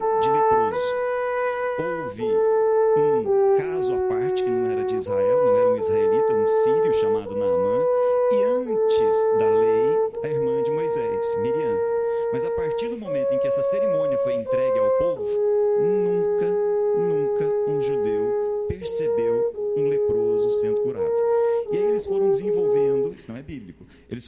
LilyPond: \new Staff \with { instrumentName = "horn" } { \time 4/4 \tempo 4 = 83 a'4 b'2 a'4~ | a'8 g'8 fis'2 b'4 | a'2 b'2 | a'2 ais'2~ |
ais'2 cis''2 | c''4 gis'2.~ | gis'2 ais'4 gis'4~ | gis'4 ais'4 gis'8 g'8 gis'4 | }